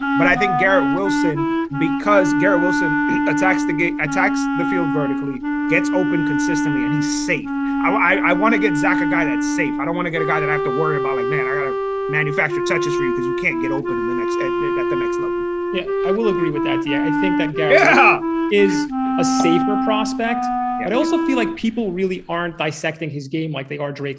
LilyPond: \new Staff \with { instrumentName = "clarinet" } { \time 4/4 \tempo 4 = 89 cis'8 b8 cis'8 d'8 e'8 cis'8 d'4~ | d'2 cis'2 | d'2. cis'4 | d'2. g'4~ |
g'2~ g'8 f'4. | e'8 f'2. g'8 | f'8 e'8 d'4 g'8 f'8 e'8 d'8 | c'2 b4 e'4 | }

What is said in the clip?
But I think Garrett Wilson, because Garrett Wilson attacks the gate, attacks the field vertically, gets open consistently, and he's safe. I, I, I want to get Zach a guy that's safe. I don't want to get a guy that I have to worry about, like, man, I gotta manufacture touches for you because you can't get open in the next at, at, the next level. Yeah, I will agree with that. Yeah, I think that Garrett yeah. is a safer prospect. Yeah. But I also feel like people really aren't dissecting his game like they are Drake